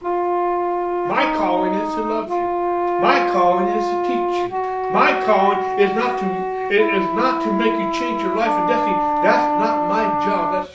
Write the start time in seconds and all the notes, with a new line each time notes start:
0.01 F4
1.13 D#4
2.25 F4
4.48 F#4
6.73 E4
8.40 D4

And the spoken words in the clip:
My calling is to love you. My calling is to teach you. My calling is not to is not to make you change your life and destiny. That's not my job. That's